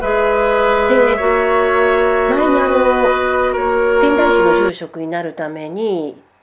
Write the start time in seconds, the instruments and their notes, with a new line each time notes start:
0.00 bassoon G#3, clarinet G#4, oboe B4, flute E5
1.16 bassoon A#3, clarinet F#4, oboe C#5
2.36 bassoon B3, oboe B4, flute D#5
3.52 bassoon A#3, oboe A#4, flute C#5
4.14 clarinet F4